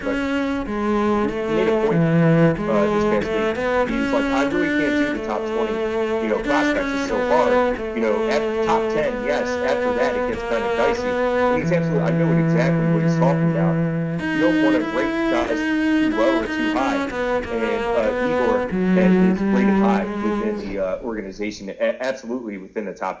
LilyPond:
\new Staff \with { instrumentName = "cello" } { \time 4/4 \tempo 4 = 93 cis'4 gis4 a4 e4 | gis4 a8 b8 cis'4 d'4 | a2 d'8 cis'8 b4 | a2 b2 |
ais4 b4 e2~ | e2 dis'4 e'4 | dis'4 e'8 dis'8 cis'8 b8 ais4 | b4 fis4 g4 gis4 | }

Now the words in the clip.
But he, he made a point uh, this past week. He was like, I really can't do the top 20, you know, prospects. It's so hard. You know, at top 10, yes. After that, it gets kind of dicey. And he's absolutely, I know exactly what he's talking about. You don't want to rate guys too low or too high. And uh, Igor is rated high within the uh, organization, a- absolutely within the top